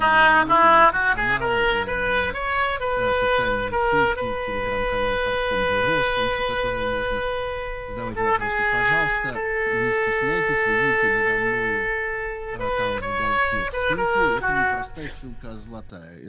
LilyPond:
\new Staff \with { instrumentName = "oboe" } { \time 4/4 \tempo 4 = 129 dis'4 e'4 fis'8 gis'8 ais'4 | b'4 cis''4 b'2 | ais'4 b'2.~ | b'1~ |
b'4. a'8 gis'2 | a'1~ | a'2. b'4 | cis''4. b'8 ais'4 fis'4 | }